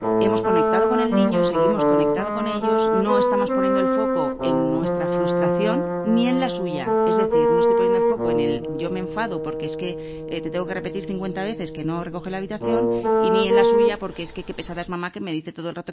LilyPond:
\new Staff \with { instrumentName = "bassoon" } { \time 4/4 \tempo 4 = 138 a,4 a4. g8 f8 e8 | d4 gis4 a4 b4 | c'2 c4 f4~ | f2.~ f8. a16~ |
a8. ais2 ais,4 dis16~ | dis1~ | dis1~ | dis4 ais,4 a4 ais4 | }